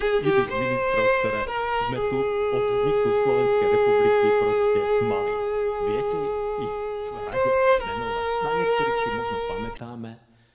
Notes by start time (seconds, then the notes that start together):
0.00 G#4
0.23 G4
0.49 C5
1.46 A#4
1.95 G#4
7.32 C5
7.80 A#4